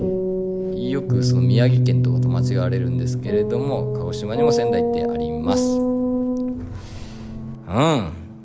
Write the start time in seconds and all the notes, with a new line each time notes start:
0.00 F#3
1.08 B2
3.26 G#3
4.34 A#3
5.45 B3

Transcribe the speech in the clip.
い。よくその宮城県とかと間違われるんですけれども鹿児島にも仙台ってあります。うん。